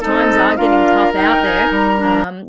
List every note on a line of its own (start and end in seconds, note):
0.00 0.58 C4
0.00 0.56 D#4
0.00 0.56 A4
0.00 0.56 D#5
0.56 1.13 D4
0.56 1.12 F4
0.56 2.24 A#4
0.56 1.12 F5
1.13 1.69 D#4
1.13 1.97 D#4
1.13 1.43 G5
1.43 1.71 G#5
1.70 2.24 G3
1.70 2.24 A#5
1.97 2.24 D4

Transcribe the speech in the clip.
times are getting tough out there. Um,